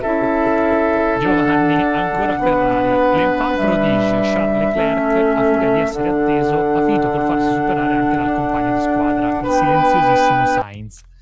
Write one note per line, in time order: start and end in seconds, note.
0.00 1.21 C#4
0.00 1.22 E4
0.00 2.37 A4
0.00 1.18 E5
1.21 2.38 D4
1.21 4.74 D4
1.21 3.57 F#5
2.38 3.56 B3
2.38 4.74 B4
3.57 4.74 G3
3.57 5.92 E5
4.74 5.91 A3
4.74 5.91 C#4
4.74 9.43 A4
5.92 8.25 D3
5.92 10.62 D4
5.92 9.45 F#5
8.25 9.42 D4
9.43 10.62 B3
9.43 10.60 B4
9.43 10.62 G5